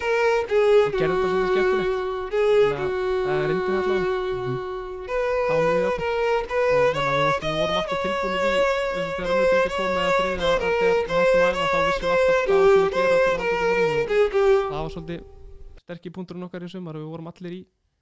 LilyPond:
\new Staff \with { instrumentName = "violin" } { \time 4/4 \tempo 4 = 130 ais'4 gis'4 fis'2~ | fis'4 gis'4 fis'2~ | fis'2. b'4~ | b'4 ais'4 b'4 cis''4 |
dis''4 cis''2. | c''4 cis''4. c''8 ais'4 | c''4 cis''4 c''4 g'4 | c''4 ais'4. gis'8 g'4 | }